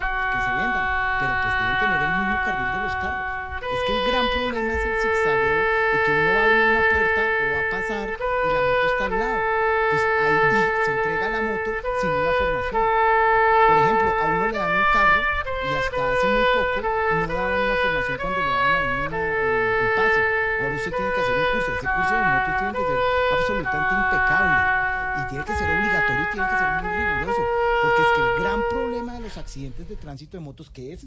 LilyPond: \new Staff \with { instrumentName = "oboe" } { \time 4/4 \tempo 4 = 66 fis'1 | b'4 a'2.~ | a'4 b'4 a'2~ | a'4 b'4 a'2 |
d''4 c''8 b'4 a'8 b'4 | cis''4 a'2 b'4 | fis'4 b'4 fis'2 | gis'4 fis'8 gis'8 ais'2 | }